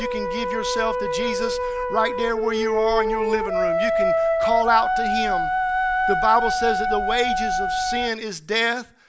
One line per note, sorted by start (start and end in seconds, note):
0.00 2.31 B4
2.33 3.48 A4
3.48 4.63 E5
4.63 8.08 F#5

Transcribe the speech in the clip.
You can give yourself to Jesus right there where you are in your living room. You can call out to Him. The Bible says that the wages of sin is death,